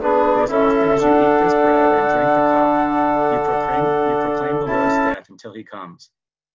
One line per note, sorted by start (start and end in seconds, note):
0.00 0.48 B3
0.00 0.47 D4
0.00 0.48 G#4
0.00 0.35 B4
0.35 0.47 D5
0.47 0.97 C#4
0.47 0.97 E4
0.47 5.14 A4
0.47 0.98 E5
0.97 4.66 D4
0.97 1.94 D4
0.97 4.66 F#5
1.94 4.64 D3
4.66 5.14 C#4
4.66 5.14 E4
4.66 5.14 A5